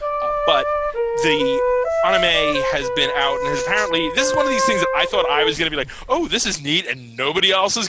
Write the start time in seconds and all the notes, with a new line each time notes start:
0.00 D5
0.94 A#4
1.38 B4
1.84 E5
2.33 D5
2.53 C5
2.80 B4
4.16 C5
5.11 B4
5.33 A4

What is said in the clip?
Uh, but the anime has been out and has apparently this is one of these things that I thought I was going to be like, oh, this is neat, and nobody else is